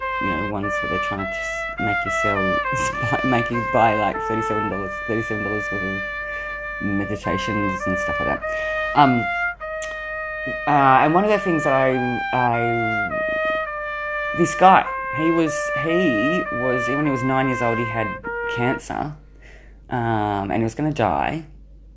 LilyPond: \new Staff \with { instrumentName = "trumpet" } { \time 4/4 \tempo 4 = 102 c''4 d''4 e''4 f''8 e''8 | d''8 c''8 d''4 c''4 a'4 | d''1~ | d''16 c''4 d''4 dis''4 f''8.~ |
f''16 dis''2. d''8.~ | d''16 g''4 f''4 dis''4 d''8.~ | d''4~ d''16 c''4 d''8. dis''4 | d''4 c''2 ais'4 | }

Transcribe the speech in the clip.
you know ones where they're trying to make you sell, make you buy like thirty seven dollars, thirty seven dollars worth of meditations and stuff like that. Um, uh, and one of the things that I, I, this guy, he was, he was when he was nine years old, he had cancer, um, and he was going to die.